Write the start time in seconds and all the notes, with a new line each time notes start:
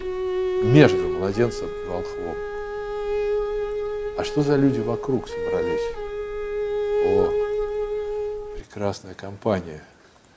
0.00 F#4
1.32 G#4
5.28 A#4
5.93 G#4